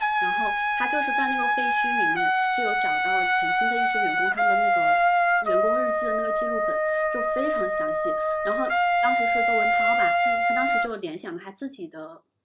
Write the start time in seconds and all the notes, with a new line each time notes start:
0.00 G#5
2.16 F#5
4.36 F5
5.45 D#5
8.69 F5